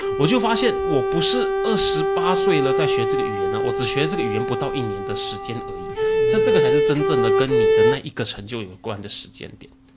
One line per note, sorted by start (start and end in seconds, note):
0.00 5.95 G4
5.95 6.95 A4
6.98 7.48 G4
7.49 7.97 A4